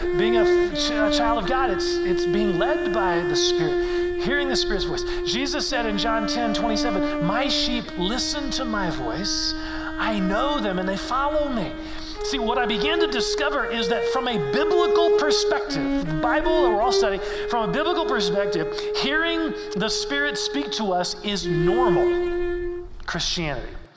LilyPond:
\new Staff \with { instrumentName = "viola" } { \time 4/4 \tempo 4 = 84 f'4 d'4 f'2~ | f'1 | d'2. dis'4~ | dis'1~ |
dis'4 gis'2 ais'4 | gis'2 cis'8 dis'8 f'8 g'8 | gis'1~ | gis'2 f'2 | }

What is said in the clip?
being a, a child of God. It's, it's being led by the Spirit, hearing the Spirit's voice. Jesus said in John 10, 27, My sheep listen to my voice. I know them and they follow me. See, what I began to discover is that from a biblical perspective, the Bible that we're all studying, from a biblical perspective, hearing the Spirit speak to us is normal Christianity.